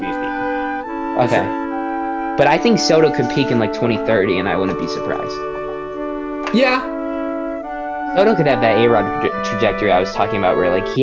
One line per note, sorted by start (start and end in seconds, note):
0.00 0.85 B3
0.00 0.84 D4
0.00 0.84 B4
0.00 0.81 G5
0.81 2.54 C#4
0.81 2.95 E4
0.81 8.44 A4
0.81 1.66 A5
1.70 2.52 G5
2.52 3.38 D4
2.52 3.36 F#5
2.95 3.79 D4
3.38 4.22 A3
3.38 4.23 E5
3.79 4.21 C#4
4.21 5.91 D3
4.21 6.75 F#4
4.21 6.76 D5
5.93 6.77 D4
6.77 7.61 C#4
6.77 7.62 E4
6.77 7.62 E5
7.61 8.03 D4
7.61 9.29 D4
7.61 8.44 F#5
8.06 8.46 C#4
8.44 8.87 B3
8.44 10.14 D5
8.44 8.86 G5
8.87 9.29 A3
8.87 9.26 F#5
9.26 10.12 G3
9.26 10.14 B4
9.26 10.95 E5
10.12 10.96 A3
10.12 10.57 A4
10.12 10.96 C#5
10.58 10.96 G4